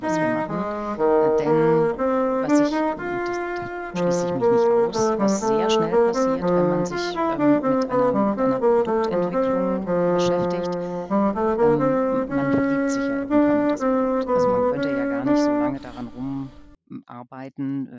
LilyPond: \new Staff \with { instrumentName = "bassoon" } { \time 4/4 \tempo 4 = 122 dis'4 gis4 dis4 ais4 | c'4 d'8 dis'8 f'2 | f4 ais4 a8 g8 a4 | ais8 c'8 f4 f'8 e'8 d'8 c'8 |
b8 g8 c'8 ais8 a8 f8 c'4 | f2~ f8 g8 a8 ais8 | c'4 cis'2 d'4 | c'4 b4 cis'4 d'4 | }